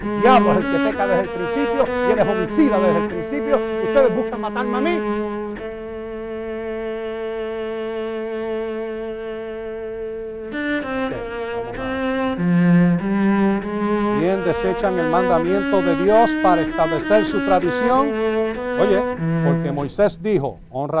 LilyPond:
\new Staff \with { instrumentName = "cello" } { \time 4/4 \tempo 4 = 97 gis4 cis'8 b8 ais4 b8 a8 | gis4 a2 gis4~ | gis4 a2.~ | a1~ |
a4 d'8 c'8 ais4 c'4 | f4 g4 gis4 ais4 | b4 cis'4 dis'4 e'8 dis'8 | cis'8 b8 a4 b4 e4 | }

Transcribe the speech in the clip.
el diablo es el que peca desde el principio y él es homicida desde el principio y ustedes buscan matarme a mí. Ok, vamos a... Bien desechan el mandamiento de Dios para establecer su tradición. Oye, porque Moisés dijo, honra